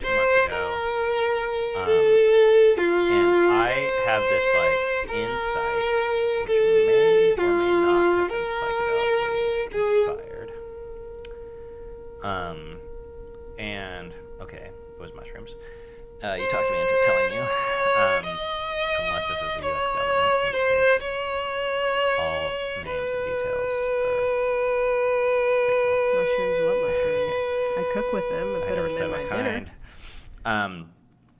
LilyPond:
\new Staff \with { instrumentName = "violin" } { \time 4/4 \tempo 4 = 65 c''8 ais'4. a'4 f'4 | c''4. ais'4. a'4 | f'4 ais'4. gis'8 ais'4~ | ais'1~ |
ais'4.~ ais'16 c''4 cis''4 dis''16~ | dis''4~ dis''16 cis''4 c''8 cis''4~ cis''16~ | cis''8. b'2.~ b'16~ | b'1 | }